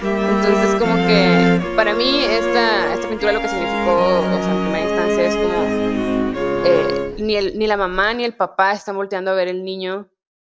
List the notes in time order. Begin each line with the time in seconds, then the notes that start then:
0.00 G3 A#3 G4 E5
0.81 F3 C4 A4 F5
1.58 A#3 F4 C#5
3.19 C#4 A#4 F5
3.58 G#3
3.97 F#3 D#5
4.75 G#3 G#4
5.54 G#2 C4
5.95 F#4
6.32 C#3 G#3 F4 C#5